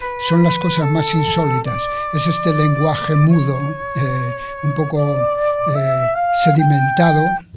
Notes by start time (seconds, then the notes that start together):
0.00 B4
0.81 A4
1.64 D5
3.29 C#5
4.94 D5
5.74 E5
6.15 F5
6.58 G5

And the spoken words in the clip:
son las cosas más insólitas. Es este lenguaje mudo, eh, un poco eh, sedimentado